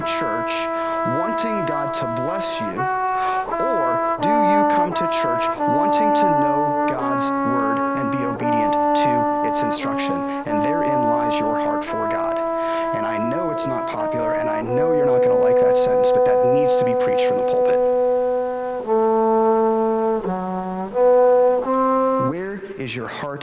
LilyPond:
\new Staff \with { instrumentName = "trombone" } { \time 4/4 \tempo 4 = 86 e'1 | fis'4 e'4 d'4 e'4 | d'2 cis'2 | d'2 cis'4 d'4~ |
d'4 e'2. | dis'4 b2.~ | b2. a4~ | a4 fis4 b4 c'4 | }